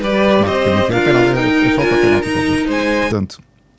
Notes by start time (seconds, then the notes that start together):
0.00 G3 G4 B4 D5
0.46 C4 C5 D#5
0.90 D4 F4 A#4 F5
1.31 D#4 G5
1.79 D4 F4 G#5
2.22 D#4 A#5
2.66 G#3 C5 G#5